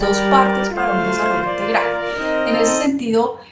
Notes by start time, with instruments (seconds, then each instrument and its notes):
0.00 cello G3, horn G4, trumpet A#4, clarinet D5
0.70 cello A3, horn F4, trumpet C5, clarinet F5
1.44 cello A#3, clarinet D5
1.82 trumpet A#4
2.15 cello C4, horn D#4, clarinet D#5
2.52 trumpet A4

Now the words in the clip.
dos partes para un desarrollo integral. En ese sentido,